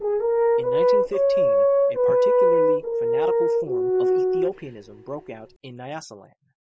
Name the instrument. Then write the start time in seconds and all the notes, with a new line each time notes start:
horn
0.00 G#4
0.20 A#4
0.63 B4
1.11 C#5
1.94 B4
2.83 A#4
3.66 F#4